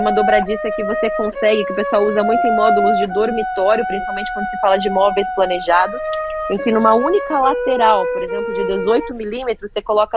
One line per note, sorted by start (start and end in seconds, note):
0.00 0.43 F#5
0.45 1.32 D#5
1.34 2.19 C#5
2.19 3.06 F5
3.08 5.67 F#5
5.67 6.54 D#5
6.56 7.41 C#5
7.41 8.27 B4
8.27 9.14 A#4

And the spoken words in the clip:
uma dobradiça que você consegue, que o pessoal usa muito em módulos de dormitório, principalmente quando se fala de móveis planejados. Em que numa única lateral, por exemplo, de 18 milímetros, você coloca